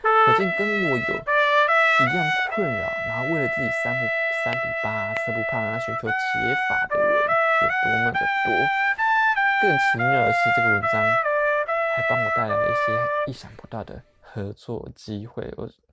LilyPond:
\new Staff \with { instrumentName = "trumpet" } { \time 4/4 \tempo 4 = 144 a'4 e''2 d''4 | e''4 fis''4 e''2~ | e''1~ | e''2~ e''8 fis''4.~ |
fis''8 d''4 e''4 fis''4 g''8~ | g''4. a''4 g''4. | f''2 e''4 d''4 | e''2 d''2 | }